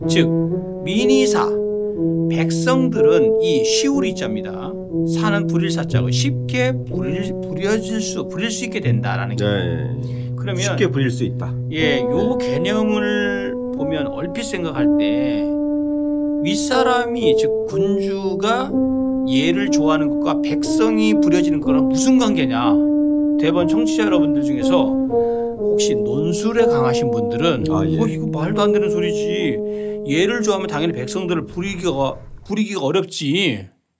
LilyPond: \new Staff \with { instrumentName = "tuba" } { \time 4/4 \tempo 4 = 61 e8 fis8 gis4 e4 a4 | fis4 e4 b,4 fis4~ | fis4 b,2. | b2 cis'4 d'4~ |
d'4 ais8 a8 g4 c'4 | d'4 dis'8 d'8 c'4 d'4 | dis'8 d'8 c'8 ais8 gis4 ais4 | dis4 gis2. | }